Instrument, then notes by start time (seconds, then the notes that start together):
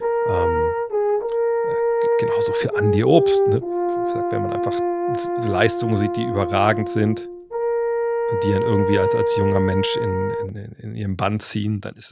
horn
0.01 A#4
0.90 G#4
1.21 A#4
2.69 G#4
3.02 G4
3.61 F4
7.50 A#4